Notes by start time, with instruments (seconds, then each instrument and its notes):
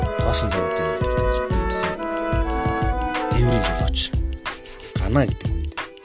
0.00 bassoon G#3, clarinet G#4, oboe B4, flute E5
0.51 bassoon A#3, clarinet F#4, oboe C#5
0.99 bassoon B3, oboe B4, flute D#5
1.49 bassoon F#3, oboe A4, flute C#5
1.72 flute D#5
1.95 bassoon G#3, clarinet E4, oboe B4, flute E5
2.42 bassoon A3, oboe C#5, flute F#5
2.89 bassoon B3
2.95 clarinet D#4, oboe B4
3.19 oboe A4
3.40 bassoon E3, clarinet B3, oboe G#4, flute E5